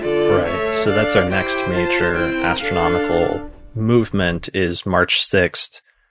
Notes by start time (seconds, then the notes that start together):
0.00 D3 F4 A4 D5
0.42 A3 A4 C#5 E5
0.85 D4 D5 F5
1.29 E4 G4 C5 G5
1.71 F4 A5
2.13 C4 E4 G5
2.38 A#4
2.58 D4 A4 F5